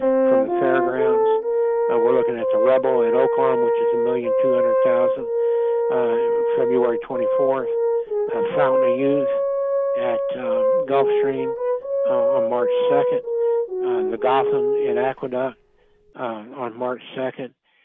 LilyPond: \new Staff \with { instrumentName = "horn" } { \time 4/4 \tempo 4 = 127 c'4 f'4 a'4 ais'4~ | ais'4 c''4 ais'2~ | ais'4 c''2 ais'4~ | ais'2. c''4 |
ais'4 gis'8 ais'8 c''4 cis''4~ | cis''2 c''4 gis'4 | ais'8 b'8 cis''4. b'4. | ais'4 fis'4 gis'2 | }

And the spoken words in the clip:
from the fairgrounds. Uh, we're looking at the Rebel in Oaklawn, which is a million two hundred thousand, uh, February 24th. Uh, Fountain of Youth at um, Gulfstream uh, on March 2nd. Uh, the Gotham in Aqueduct uh, on March 2nd.